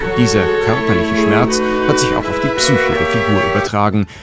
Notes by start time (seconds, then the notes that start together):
0.00 F#3 F#4 A4 C#5
0.38 G#3
0.73 A3 E4
1.15 G#4
1.46 D#4 F#4 B4
2.21 G#3 E4 B4 E5
2.56 A#3 F#4
2.93 G4 C#5